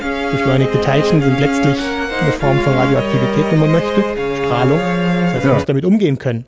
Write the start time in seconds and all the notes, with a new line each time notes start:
0.00 C#4 G#4 F5
0.58 G#3 C4 D#5
1.18 C#4 F5
1.77 A#3 A#4 F#5
2.08 D#4 C5
2.39 G#3 F4 C#5 F5
2.69 C#4
2.96 G3 A#4 D#5
3.56 G#3 G#4 C5
4.16 C#3 C#5 F5
4.76 F3
5.35 C#3 B4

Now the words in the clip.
Beschleunigte Teilchen sind letztlich eine Form von Radioaktivität, wenn man möchte, Strahlung. Das heißt, ich ja. muss damit umgehen können.